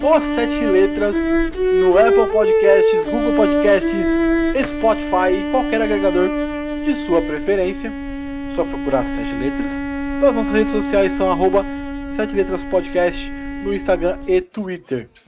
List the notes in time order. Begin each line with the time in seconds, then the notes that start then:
0.00 D4
1.12 E4
1.54 F#4
1.92 G4
2.29 A4
3.04 D4
3.80 E4
4.56 D4
7.61 C#4